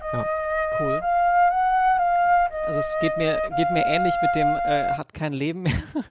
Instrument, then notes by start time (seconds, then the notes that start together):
flute
0.00 D#5
1.00 F5
1.50 F#5
1.98 F5
2.49 D#5
3.50 F5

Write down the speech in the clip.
Ja. Cool. Also es geht mir geht mir ähnlich mit dem äh, hat kein Leben mehr.